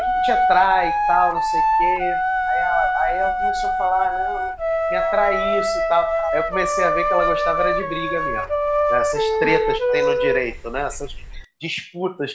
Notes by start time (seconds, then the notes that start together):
0.00 F#5
0.67 G#5
1.33 A5
1.97 F#5
4.57 E5
6.51 D5
7.80 C#5
8.49 D5
9.14 A4
9.79 B4